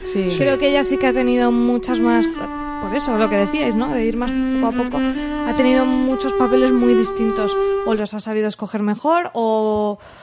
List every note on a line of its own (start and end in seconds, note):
0.01 1.88 F#4
1.88 2.34 E4
2.34 4.22 D4
4.23 4.70 C4
4.71 4.92 B3
4.92 5.14 C4
5.14 6.08 D4
6.10 6.80 G4
6.80 7.04 F#4
7.04 7.97 G4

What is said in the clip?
Sí. Creo que ella sí que ha tenido muchas más, por eso lo que decíais, ¿no? De ir más poco a poco, ha tenido muchos papeles muy distintos. O los ha sabido escoger mejor o,